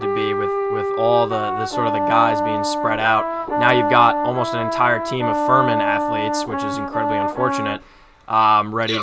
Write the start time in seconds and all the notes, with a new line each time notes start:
0.00 G4
1.29 F#4
1.71 D4
3.04 E4
3.49 D4
4.34 E4
5.18 D4
6.50 C#4
6.92 D4
7.36 C#4